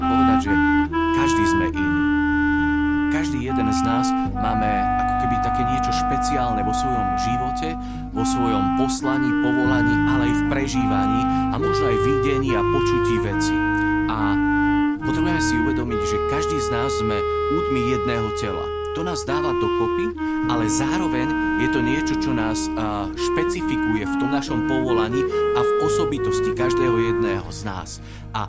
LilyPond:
\new Staff \with { instrumentName = "clarinet" } { \time 4/4 \tempo 4 = 70 c'8 d'8 e'4 d'2 | c'4 b2.~ | b4. c'4 d'4.~ | d'8 c'4 g'4 f'4 dis'8~ |
dis'8 d'4 dis'4 gis'4.~ | gis'2~ gis'8 f'4 dis'8~ | dis'2. f'8 dis'8 | cis'8 dis'8 f'16 fis'16 gis'4 fis'8 f'4 | }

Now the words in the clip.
povedať, že každý sme iný. Každý jeden z nás máme ako keby také niečo špeciálne vo svojom živote, vo svojom poslaní, povolaní, ale aj v prežívaní a možno aj videní a počutí veci. A potrebujeme si uvedomiť, že každý z nás sme údmi jedného tela. To nás dáva dokopy, ale zároveň je to niečo, čo nás špecifikuje v tom našom povolaní a v osobitosti každého jedného z nás. A